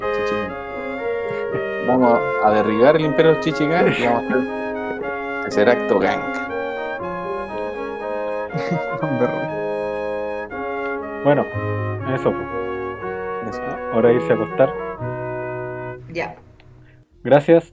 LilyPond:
<<
  \new Staff \with { instrumentName = "trumpet" } { \time 4/4 \tempo 4 = 120 dis''4 f''2 dis''4 | f''4 cis''4 dis''4 f''4 | gis''4. fis''8 f''4 dis''4 | f''4 g''4 gis''2~ |
gis''4 f''4 g''4 gis''4~ | gis''4 f''4 dis''2 | cis''2. dis''8 cis''8~ | cis''2 b'2 | }
  \new Staff \with { instrumentName = "horn" } { \time 4/4 c''4 cis''2. | c''4 ais'4 gis'2~ | gis'1~ | gis'4 cis''2 c''8 ais'8 |
c''4 cis''2 c''4~ | c''4 gis'4. ais'8 gis'8 fis'8 | f'4 fis'4 ais'4 b'4~ | b'4 ais'4 fis'2 | }
  \new Staff \with { instrumentName = "trombone" } { \time 4/4 gis'2 ais'2 | f'2 dis'4 cis'4 | dis'8 cis'8 dis'4 cis'4 gis4 | cis'4. dis'8 f'4 dis'8 cis'8 |
dis'4 cis'8 dis'16 f'16 dis'2~ | dis'4 cis'2 c'4 | cis'2 fis'2 | gis'4 fis'8 e'8 dis'2 | }
  \new Staff \with { instrumentName = "tuba" } { \time 4/4 gis4 cis'8 c'8 ais8 gis8 g4 | a4 ais4 c'4 cis'4 | c'2 cis'4 c'4 | cis'8 c'8 ais4 f8 g8 gis4~ |
gis4 ais4 dis4 gis4~ | gis4 cis'4 gis4 gis,4 | cis4 ais4 fis4 b4 | e4 fis4 b,2 | }
>>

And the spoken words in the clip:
los chichigan. Vamos a derribar el imperio de los chichigan y vamos a hacer tercer acto gang. Don Berroy. Bueno, eso pues. Eso. Ahora irse a acostar. Ya. Gracias,